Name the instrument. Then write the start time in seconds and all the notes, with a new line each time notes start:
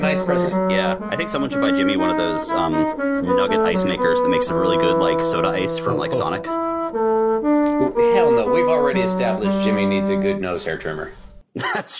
bassoon
0.00 F#3
0.25 F3
0.50 F#3
0.98 G#3
1.50 C#4
1.96 D#4
2.47 E4
2.71 D#4
2.97 C#4
3.26 B3
3.46 A3
3.72 F#3
3.96 B3
4.46 E3
6.44 E4
6.92 A3
7.41 D4
7.94 A#3
8.43 B3
8.92 F#3
9.42 G3